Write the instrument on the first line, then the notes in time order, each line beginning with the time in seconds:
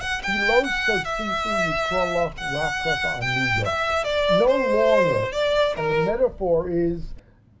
violin
0.00 F#5
0.22 G5
0.63 F#5
1.04 E5
2.37 F#5
3.21 G5
3.64 E5
4.04 D5
4.47 C5
5.32 D5
5.76 A#4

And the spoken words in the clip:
Kilos sosifu yikrolach rakov anuga. No longer, and the metaphor is